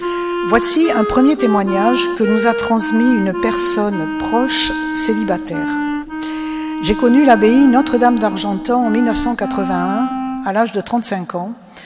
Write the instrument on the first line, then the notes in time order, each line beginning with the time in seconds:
clarinet
0.00 F4
0.80 G#4
1.35 G4
1.63 F4
2.19 A#4
2.76 D#4
3.30 F4
3.89 D#4
5.49 D4
6.06 D#4
8.78 D4
9.39 C4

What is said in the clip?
Voici un premier témoignage que nous a transmis une personne proche célibataire. J'ai connu l'abbaye Notre-Dame d'Argentan en 1981 à l'âge de 35 ans,